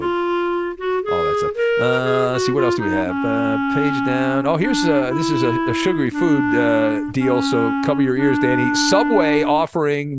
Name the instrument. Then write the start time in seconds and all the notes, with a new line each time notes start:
clarinet
0.00 F4
0.77 F#4
1.02 G#4
1.54 A#4
2.02 G#4
2.30 F#4
2.55 F4
2.78 D#4
3.05 C#4
4.58 D4
5.07 E4
6.10 D4
7.17 C#4
8.14 D4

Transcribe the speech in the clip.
and all that stuff. Uh, let's see what else do we have? Uh, page down. Oh, here's uh, this is a, a sugary food uh, deal. So cover your ears, Danny. Subway offering